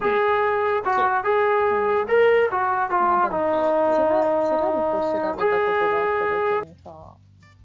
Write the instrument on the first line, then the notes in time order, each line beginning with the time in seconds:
trombone
0.00 G#4
0.85 F#4
1.24 G#4
2.08 A#4
2.51 F#4
2.90 F4
3.30 D#4
5.39 G#4